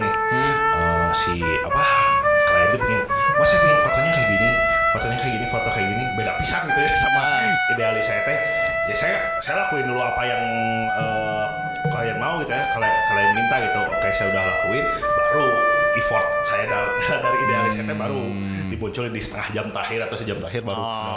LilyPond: \new Staff \with { instrumentName = "trumpet" } { \time 4/4 \tempo 4 = 108 a'2~ a'8 b'8 cis''4 | d''4 b'8 cis''8 d''4 e''4~ | e''4 fis''2. | g''4 fis''4 e''2~ |
e''4 fis''2.~ | fis''2~ fis''8 g''8 a''4 | g''8 fis''8 e''2 d''4~ | d''2 b'4 c''4 | }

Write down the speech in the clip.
nih Hmm. Eh, si apa klien tuh pingin mas saya pingin fotonya kayak gini fotonya kayak gini foto kayak gini beda pisang gitu ya sama Ah. idealis saya teh ya saya saya lakuin dulu apa yang eh, klien mau gitu ya klien klien minta gitu oke saya udah lakuin baru effort saya dal- dari idealis saya teh baru Hmm. dimunculin di setengah jam terakhir atau sejam terakhir baru Oh.